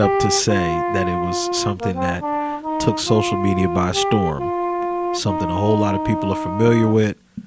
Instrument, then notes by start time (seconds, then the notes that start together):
saxophone
0.00 G4
0.43 F4
1.77 A#3
1.93 C4
2.19 D4
2.60 D#4
3.02 F4
3.90 G4
4.34 F4
5.21 D#4